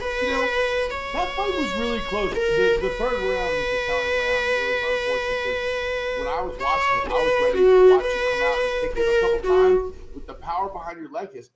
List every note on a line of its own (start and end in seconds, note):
0.00 0.90 B4
0.90 2.32 C#5
2.35 2.80 A#4
2.80 6.58 B4
6.59 7.06 C#5
7.10 7.54 B4
7.54 7.99 F#4
7.99 8.94 B4
8.95 9.43 A#4
9.43 9.90 F#4